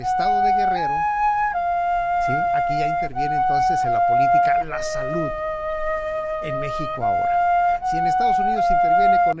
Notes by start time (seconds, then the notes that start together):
0.00 F#5
0.75 G#5
1.53 F5
3.12 F#5
3.85 F5
4.69 D#5
7.00 F5
7.79 F#5
8.55 F5